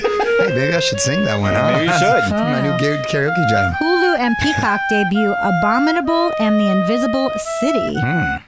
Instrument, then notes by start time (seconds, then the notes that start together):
clarinet
0.01 G#4
0.24 A#4
0.47 C5
0.93 C#5
1.41 D#5
1.85 F5
2.29 D#5
3.26 F5
3.71 G5
4.21 G#5
4.64 G5
5.14 F5
6.04 D#5
7.44 E5
7.93 F#5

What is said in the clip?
hey, maybe I should sing that one. Huh? Maybe you should. My new karaoke jam. Hulu and Peacock debut Abominable and the Invisible City. Hmm.